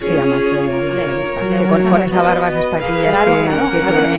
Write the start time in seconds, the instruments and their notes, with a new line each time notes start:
0.00 cello C#4, viola F4, violin G#4 C#5
0.68 cello A#3, violin A#4
1.40 cello F#3, viola F#4
2.08 cello B3, violin B4 D#5
2.80 cello A#3, viola G#4, violin F5
3.11 cello G#3
3.48 cello A#3, viola C#4, violin A#4 F#5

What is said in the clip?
Sí, a Max le, gusta. con, esa barba, esas patillas que, tiene.